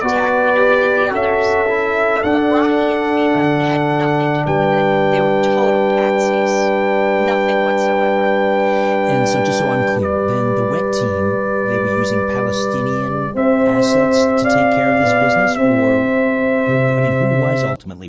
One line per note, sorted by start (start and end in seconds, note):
0.00 1.11 B3
0.00 0.56 F#4
0.00 1.11 B4
0.00 1.11 D5
0.56 1.09 G4
1.09 2.22 C#4
1.09 1.65 F#4
1.09 4.44 A4
1.09 2.23 E5
1.68 2.23 E4
2.23 3.34 D4
2.23 10.02 D4
2.23 4.45 F#5
3.34 4.45 D3
4.46 13.34 G3
4.46 13.34 B4
4.46 10.01 G5
10.02 17.76 G4
10.02 13.35 D5
13.34 15.01 C4
13.34 14.44 C5
13.34 14.44 E5
14.44 15.55 D5
14.44 15.55 F5
15.02 15.57 B3
15.55 16.67 C4
15.55 17.76 C5
15.55 17.76 E5
16.67 17.76 C3